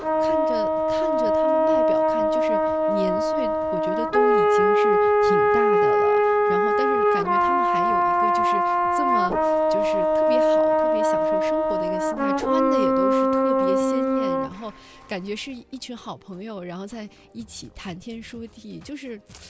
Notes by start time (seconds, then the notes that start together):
0.00 D#4
4.12 G#4
7.24 F4
9.32 D#4
12.16 C#4
12.44 C4